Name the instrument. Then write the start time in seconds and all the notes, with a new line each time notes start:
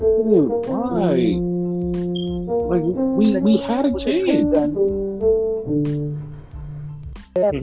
tuba
0.00 A3
0.48 A#3
0.66 C4
0.90 F3
2.47 A#3
2.96 C4
3.40 C#4
4.28 D4
4.75 G3
5.20 A3
5.67 D3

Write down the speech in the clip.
dude, why? Like we Like, we had a What have chance. done. Have, Mhm.